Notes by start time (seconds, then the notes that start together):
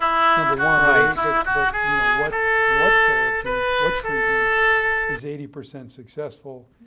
0.00 E4
0.57 F#4
1.15 E4
1.45 F#4
1.72 G#4
2.31 A4
3.45 B4
4.03 A4